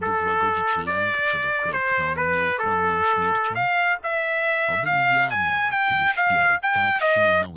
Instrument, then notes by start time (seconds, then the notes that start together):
trumpet
0.01 A4
0.86 D5
1.72 C5
2.16 B4
2.58 A4
3.54 F5
4.03 E5
4.85 F5
5.29 G#5
5.71 G5
6.16 F5
6.62 G5
7.00 D#5